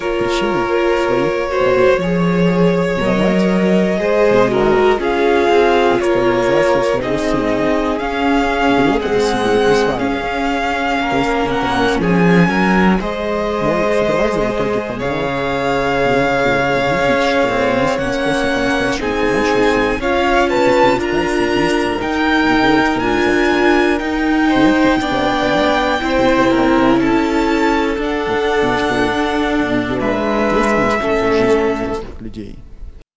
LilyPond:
<<
  \new Staff \with { instrumentName = "violin" } { \time 4/4 \tempo 4 = 60 cis''2. dis''4~ | dis''4 f''4 cis''4 dis''4 | f''4 fis''4 f''4. fis''8 | gis''4 dis''2 f''4~ |
f''2 fis''4 gis''4 | f''8 a''8 ais''4 g''4 gis''4 | g''2. a''4 | fis''2 e''2 | }
  \new Staff \with { instrumentName = "violin" } { \time 4/4 ais'4. c''8 cis''2 | c''8 ais'8 gis'4 ais'4 gis'4~ | gis'2. ais'4 | gis'8 ais'8 c''2 cis''4~ |
cis''2. gis'4 | cis''8 b'8 ais'2.~ | ais'8 c''8 d''4 c''8 ais'8 a'4~ | a'2 b'4 a'4 | }
  \new Staff \with { instrumentName = "viola" } { \time 4/4 f'4. fis'8 gis'4 ais'4 | gis'8 fis'8 f'2 dis'4 | cis'4 gis4 cis'2~ | cis'4 gis'2.~ |
gis'2 cis'4 dis'4 | f'2 dis'4 f'4 | dis'4 d'4 e'2 | d'2. cis'4 | }
  \new Staff \with { instrumentName = "cello" } { \time 4/4 ais2 f4 fis4 | gis4 cis'8 c'8 ais4 c'4 | cis'4 c'4 cis'4 ais4 | f8 fis8 gis2 cis4~ |
cis4 cis'8 c'8 ais4 c'4 | cis'4 d'4 dis'4 d'4 | dis'4 b4 c'4 cis'4 | d'2 gis4 a4 | }
>>